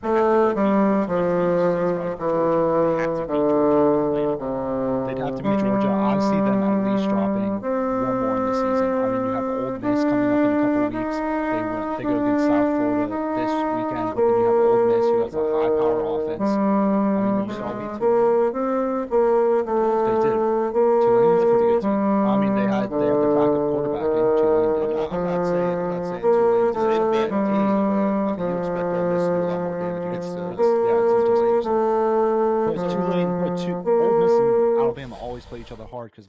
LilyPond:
\new Staff \with { instrumentName = "bassoon" } { \time 4/4 \tempo 4 = 55 a8 g8 f4 e4 d4 | c4 g2 c'4~ | c'4 d'4 dis'4 d'4 | dis'4 ais4 dis4 g4 |
gis8 ais8 c'8 ais8 a4 ais4 | g4 d4 dis4 f4 | ais8 a8 g4 f2 | ais4 a4 f4 ais4 | }